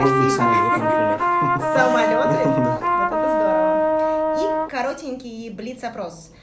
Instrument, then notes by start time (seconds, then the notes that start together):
trombone
0.00 G4
0.39 F4
0.80 D#4
1.19 F4
1.61 D#4
2.81 F4
3.11 D#4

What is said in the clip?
Может быть, самолеты, например. Самолеты? Да. Вот это здорово. И коротенький блиц-опрос.